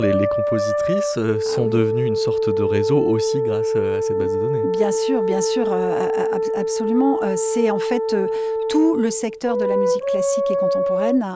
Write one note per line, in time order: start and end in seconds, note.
0.00 1.18 D5
1.18 9.42 A4
9.44 10.01 B4
10.01 11.18 C#5